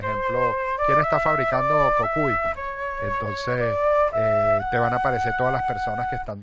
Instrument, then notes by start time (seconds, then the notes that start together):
flute
0.01 C5
0.77 D5
1.02 E5
1.52 D5
2.03 E5
2.55 C#5
3.59 D5
4.11 E5
4.59 F#5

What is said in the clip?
ejemplo, ¿quién está fabricando Cocuy? Entonces, eh, te van a aparecer todas las personas que están